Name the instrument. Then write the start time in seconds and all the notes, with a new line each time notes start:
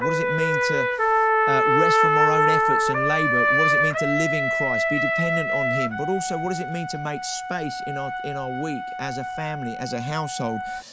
trumpet
0.00 B4
0.98 A4
2.93 D5
3.93 E5
5.90 F#5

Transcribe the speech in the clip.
What does it mean to uh, rest from our own efforts and labor? What does it mean to live in Christ, be dependent on Him? But also, what does it mean to make space in our in our week as a family, as a household?